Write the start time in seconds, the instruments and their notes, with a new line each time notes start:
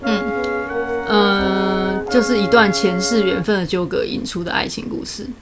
0.00 trombone C#4, tuba C#4, horn G#4, trumpet F5
0.34 tuba B3
0.67 tuba A#3, horn A#4, trumpet F#5
1.35 tuba C4, trombone D#4, horn G#4
2.07 tuba C#4, trombone C#4, trumpet F5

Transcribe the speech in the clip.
嗯。嗯、呃，就是一段前世缘分的纠葛引出的爱情故事。